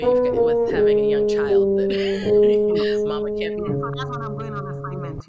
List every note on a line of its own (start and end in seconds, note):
0.02 0.35 B3
0.35 0.72 A#3
0.74 1.48 G#3
1.48 2.22 G3
2.24 3.67 G#3
3.67 5.15 C#3